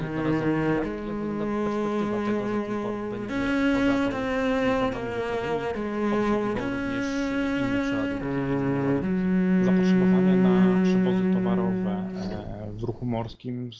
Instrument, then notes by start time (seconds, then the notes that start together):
cello
0.00 D#3
0.84 G#3
3.29 C#4
4.11 C4
4.92 A#3
5.74 G#3
6.59 C#4
8.20 C#3
9.02 F#3